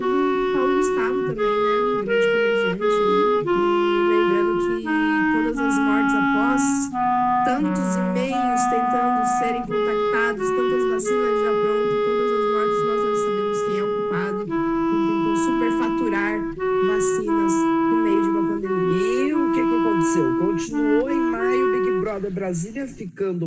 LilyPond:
\new Staff \with { instrumentName = "clarinet" } { \time 4/4 \tempo 4 = 87 fis'2 gis'4 ais'4 | gis'4 f'2 dis'4 | cis'2 b4 fis4 | b2 gis'4 fis'4 |
gis'1~ | gis'4 e'2. | fis'4 e'2 fis'4 | e'2 d'8 e'8 fis'4 | }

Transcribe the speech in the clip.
do Paulo Gustavo também, né? Um grande comediante aí. E lembrando que todas as mortes após tantos e-mails tentando serem contactados, tantas vacinas já prontas, todas as mortes, nós já sabemos quem é o culpado, quem tentou superfaturar vacinas no meio de uma pandemia. E o que, que aconteceu? Continuou em maio Big Brother Brasília ficando